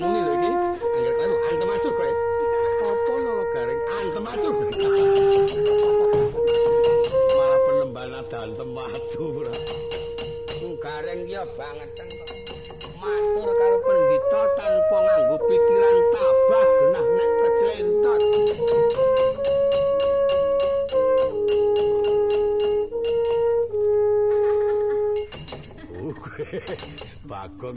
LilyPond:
\new Staff \with { instrumentName = "horn" } { \time 4/4 \tempo 4 = 76 f'4 ais'2.~ | ais'4. gis'8 g'4 gis'4 | ais'4 c''4 ais'2~ | ais'1~ |
ais'8 gis'8 ais'8 c''8 cis''8 dis''4 ais'8~ | ais'8 c''4 ais'4 gis'4 ais'8 | c''8 cis''2 c''8 gis'4~ | gis'4 ais'4 gis'2 | }